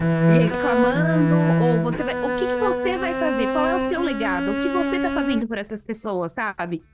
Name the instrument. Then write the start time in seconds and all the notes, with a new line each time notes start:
cello
0.00 E3
0.50 B3
0.94 E3
1.98 B3
2.96 C4
3.94 C#4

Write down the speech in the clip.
reclamando ou você vai, o que que você vai fazer? Qual é o seu legado? O que você tá fazendo por essas pessoas, sabe?